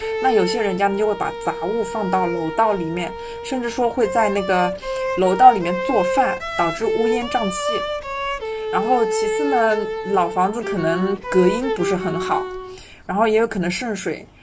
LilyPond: \new Staff \with { instrumentName = "violin" } { \time 4/4 \tempo 4 = 150 a'2 ais'2~ | ais'1~ | ais'2 c''4 d''4 | c''4 ais'4 c''2 |
e''4 a'4 d''2 | cis''4 a'2.~ | a'2~ a'8 g'8 fis'4 | b'4 a'8 g'8 fis'2 | }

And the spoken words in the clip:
那有些人家呢就会把杂物放到楼道里面，甚至说会在那个楼道里面做饭，导致乌烟瘴气。然后其次呢，老房子可能隔音不是很好，然后也有可能渗水。